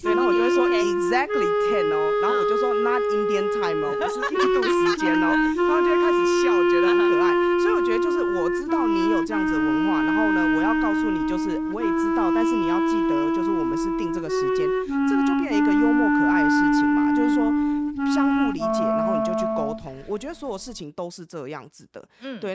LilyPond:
\new Staff \with { instrumentName = "clarinet" } { \time 4/4 \tempo 4 = 97 f'2 gis'2~ | gis'2. fis'8 f'8 | dis'4 f'2.~ | f'2 e'4 dis'4~ |
dis'2. e'4~ | e'2. fis'4 | cis'4 d'2.~ | d'4 cis'4 a2 | }